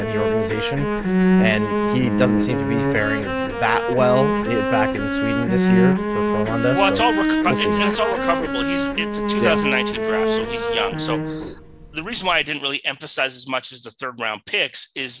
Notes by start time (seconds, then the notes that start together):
0.00 A3
0.52 A#3
0.78 G#3
1.03 F#3
1.50 G#3
2.01 G#2
2.48 C#3
2.98 C#4
3.25 C4
3.50 A#3
3.97 G#3
4.45 C4
4.97 C#4
5.47 F#3
5.96 G#3
6.49 C#4
6.96 D#4
7.45 G#3
7.94 A#3
8.16 C4
8.45 C#4
8.95 G#3
9.95 A3
10.43 A#3
10.91 D#3